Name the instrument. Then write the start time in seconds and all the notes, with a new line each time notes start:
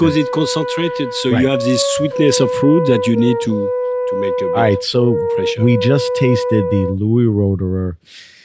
horn
0.00 B4
1.40 C#5
2.11 B4
3.12 A#4
3.48 B4
4.93 A#4
5.57 B4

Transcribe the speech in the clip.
because it concentrated, so Right. you have this sweetness of fruit that you need to to make a all right. So pressure. we just tasted the Louis Roederer